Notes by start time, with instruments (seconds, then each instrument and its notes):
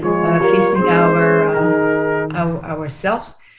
0.00 tuba F3, trombone G#3, horn F4, trumpet C#5
0.37 tuba G3, trombone A#3
0.75 tuba G#3, trombone C4, horn D#4, trumpet C5
1.16 trombone C#4, horn G#4
1.53 tuba D#3, trombone D#4, trumpet A#4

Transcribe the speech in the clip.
uh, facing our, uh, our ourselves.